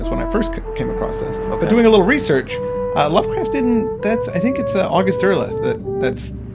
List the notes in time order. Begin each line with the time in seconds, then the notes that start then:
0.01 E4
0.64 A4
2.47 B4
3.07 A4
3.98 B4
4.27 C#5
4.92 B4
5.47 A4
5.82 G4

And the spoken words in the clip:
Is when I first c- came across this. Okay. But doing a little research, uh, Lovecraft didn't. That's I think it's uh, August Derleth that that's